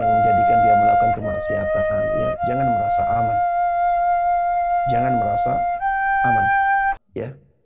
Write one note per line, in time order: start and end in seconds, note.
0.00 1.15 F5
1.20 2.34 D#5
2.34 5.78 F5
5.78 6.94 G5